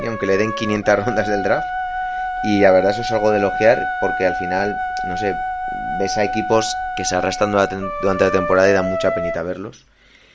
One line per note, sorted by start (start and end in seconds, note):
0.00 0.78 C#5
0.81 7.80 F#5
7.80 8.58 D5
8.59 9.37 E5